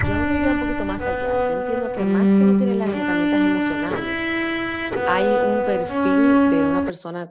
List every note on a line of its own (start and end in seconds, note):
0.01 0.99 D4
0.99 1.97 B3
1.97 2.93 G3
2.93 3.91 D4
3.94 4.92 E4
4.94 5.89 B3
5.89 6.87 C#4